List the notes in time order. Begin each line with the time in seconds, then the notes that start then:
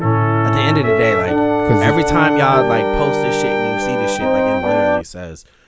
0.00 A2 C#4 E4 A4
0.82 A3 A4 E5
1.26 D4 F#5
2.09 D3
2.51 G3 A#4 G5
3.78 B4
4.19 C4 D#4 C5
4.61 B3 D4 D5